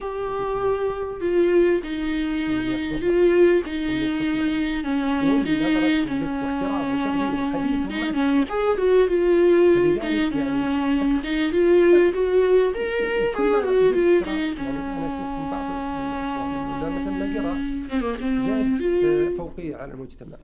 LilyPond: \new Staff \with { instrumentName = "viola" } { \time 4/4 \tempo 4 = 99 g'2 f'4 dis'4~ | dis'4 f'4 dis'2 | cis'4 dis'4 cis'2~ | cis'4 dis'8 cis'8 gis'8 fis'8 f'4~ |
f'8 dis'8 cis'4. dis'8 f'4 | fis'4 ais'4 gis'8 fis'8 f'8 dis'8 | cis'1~ | cis'4. c'16 ais16 c'4 f'4 | }